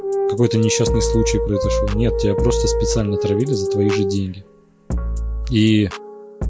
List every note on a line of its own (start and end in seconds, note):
0.00 0.38 G4
0.39 1.52 A#4
1.52 1.90 C5
1.92 3.04 A#4
3.04 3.42 G#4
3.43 4.19 G4